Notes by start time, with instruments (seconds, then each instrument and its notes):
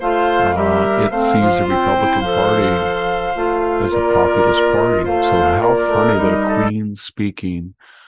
0.00 bassoon A3, clarinet F4, oboe C5, flute F5
0.55 bassoon G3, clarinet G4, oboe A#4, flute E5
1.10 bassoon A3, clarinet C4, oboe C5, flute F5
1.39 bassoon F3, clarinet F4
1.68 bassoon C4, flute G5
1.96 clarinet E4
2.21 bassoon F3, clarinet A4, flute F5
3.35 bassoon A3, clarinet F4
3.89 bassoon A#3, oboe A#4, flute D5
4.76 flute D#5
5.04 bassoon A3, oboe C5, flute F5
5.60 bassoon A#3, oboe A#4, flute D5
5.87 bassoon A3
6.12 bassoon G3, clarinet D#4, flute D#5
6.48 oboe A4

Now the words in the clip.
uh, it sees the Republican Party as a populist party. So how funny that a Queen speaking